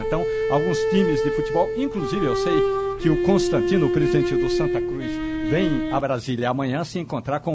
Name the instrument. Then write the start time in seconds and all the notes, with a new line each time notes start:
viola
0.00 A4
1.97 G4
3.00 F4
5.00 D#4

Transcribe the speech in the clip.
Então, alguns times de futebol, inclusive eu sei que o Constantino, o presidente do Santa Cruz, vem a Brasília amanhã se encontrar com